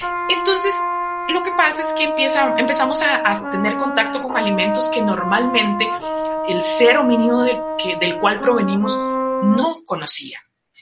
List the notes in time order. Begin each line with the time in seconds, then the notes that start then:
0.01 F4
1.73 D#4
3.41 C#4
4.32 D#4
5.16 F4
6.00 D#4
8.38 C#4
8.79 C4